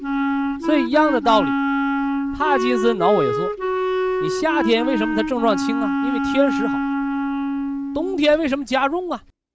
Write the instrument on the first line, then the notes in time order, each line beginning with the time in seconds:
clarinet
0.00 C#4
0.59 E4
0.90 D#4
1.20 C#4
2.39 F#4
2.96 G#4
3.57 F#4
4.45 E4
4.72 D#4
5.34 C#4